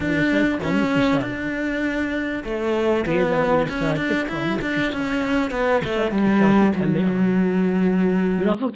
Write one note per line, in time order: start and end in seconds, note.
0.00 0.58 D4
0.63 1.21 C#4
1.21 2.43 D4
2.44 3.05 A3
3.06 3.67 B3
3.68 3.96 C#4
3.96 4.27 D4
4.28 4.59 E4
4.61 4.92 D4
4.92 5.50 C#4
5.50 5.81 B3
5.84 6.11 A3
6.11 6.72 G3
6.75 8.55 F#3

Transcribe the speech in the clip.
milesa kavmi küsâlâ. Ve izâ milesa kavmi küsâlâ. Küsâlâ tekasül tembel anlamıyor böyle. Münafık